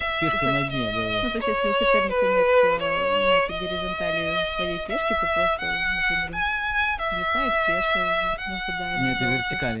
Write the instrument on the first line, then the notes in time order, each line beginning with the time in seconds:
violin
0.00 E5
0.69 D#5
1.40 C#5
2.09 B4
2.79 C#5
3.49 D#5
4.89 E5
5.58 F#5
6.32 G#5
6.98 E5
8.37 F#5